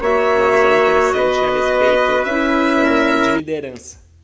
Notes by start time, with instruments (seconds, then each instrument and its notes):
0.00 bassoon A#3, clarinet F#4, trumpet C#5, violin E5
1.12 bassoon B3, trumpet B4, violin D#5
2.24 bassoon C#4, clarinet E4, violin E5
2.83 trumpet A#4